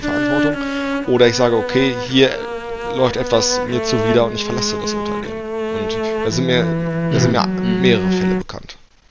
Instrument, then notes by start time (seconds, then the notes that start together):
cello
0.02 D4
0.53 C#4
1.04 B3
2.10 A#3
3.14 B3
3.71 A3
4.18 G#3
5.25 A3
6.30 E3
7.36 F#3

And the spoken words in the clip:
Verantwortung, oder ich sage, okay, hier läuft etwas mir zuwider und ich verlasse das Unternehmen. Und da sind mir, da sind mir mhm. mehrere Fälle bekannt.